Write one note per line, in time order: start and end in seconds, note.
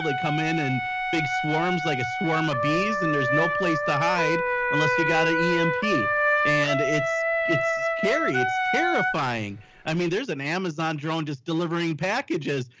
0.00 2.50 F#5
2.51 4.17 D5
4.17 5.82 B4
5.82 6.65 D5
6.67 8.33 E5
8.33 9.16 F#5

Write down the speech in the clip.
They come in in big swarms, like a swarm of bees, and there's no place to hide unless you got an EMP. And it's it's scary. It's terrifying. I mean, there's an Amazon drone just delivering packages.